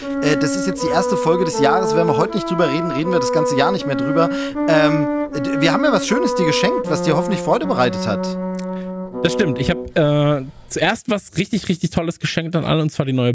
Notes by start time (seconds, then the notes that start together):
0.00 C#4
0.77 B3
1.51 A3
2.27 E4
3.02 B3
3.77 C#4
4.53 D4
5.30 C#4
6.08 B3
6.83 F3
7.62 F#3
9.10 B2